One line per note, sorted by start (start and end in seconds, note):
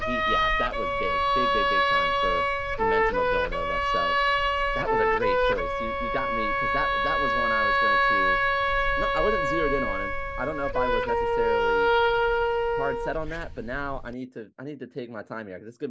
0.00 0.69 D#5
0.72 2.78 C#5
2.78 3.12 A4
3.12 3.46 B4
3.51 4.86 C#5
4.86 5.20 A4
5.20 5.55 B4
5.56 10.73 C#5
10.74 11.06 B4
11.06 13.13 A#4